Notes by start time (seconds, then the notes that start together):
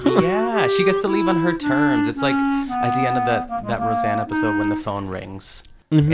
0.00 F#4
0.51 G4
1.04 E4
1.59 D4
2.13 C#4
2.66 B3
3.47 A#3
3.62 G#3
3.77 A#3
4.27 D#4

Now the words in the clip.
yeah, she gets to leave on her terms. It's like at the end of that that Roseanne episode when the phone rings. Mm-hmm.